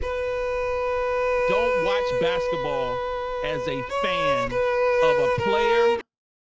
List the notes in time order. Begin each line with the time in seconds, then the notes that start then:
0.02 B4
3.89 C#5
4.50 B4
5.38 A#4